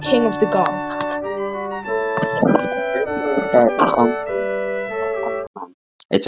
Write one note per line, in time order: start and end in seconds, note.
0.00 1.24 D4
0.00 1.21 F#4
0.00 1.84 D5
0.00 1.21 A5
1.21 1.84 G3
1.21 1.52 G4
1.21 1.37 A#5
1.37 1.68 B5
1.53 1.83 F#4
1.70 1.84 A#5
1.84 2.44 A3
1.84 2.46 E4
1.84 2.44 C#5
1.84 2.45 A5
2.44 2.74 B3
2.44 3.06 B4
2.44 2.75 D5
2.44 3.06 G5
2.74 3.04 C#4
2.74 3.04 E5
3.04 3.35 D4
3.04 3.65 A4
3.04 4.86 D5
3.04 3.66 F#5
3.35 3.64 C#4
3.64 3.94 B3
3.64 3.95 G4
3.64 3.94 G5
3.94 4.28 A3
3.94 4.28 A4
3.94 4.25 F#5
4.25 4.88 G3
4.25 4.88 B4
4.25 5.47 E5
4.88 5.47 A3
4.88 5.14 A4
4.88 5.47 C#5
5.14 5.45 G4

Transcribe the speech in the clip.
king of the gods. It's